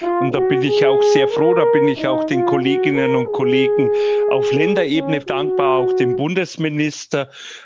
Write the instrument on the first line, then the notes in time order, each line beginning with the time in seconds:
horn
0.01 F4
0.35 F#4
0.65 G#4
1.30 A#4
1.97 D#4
2.29 F4
2.61 F#4
2.93 A#4
3.25 G#4
4.88 C#4
5.26 F#4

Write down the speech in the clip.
und da bin ich auch sehr froh, da bin ich auch den Kolleginnen und Kollegen auf Länderebene dankbar, auch dem Bundesminister.